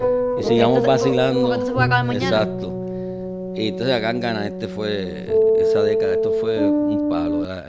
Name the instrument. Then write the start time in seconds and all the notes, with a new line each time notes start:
tuba
0.00 B3
0.45 A#3
1.31 B3
1.76 B2
2.20 F#3
5.27 A3
6.56 D4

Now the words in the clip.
Y Porque sigamos po- vacilando. porque esto se puede acabar mañana. Exacto. Y entonces acá en Ghana, este fue, esa década, esto fue un palo, ¿verdad?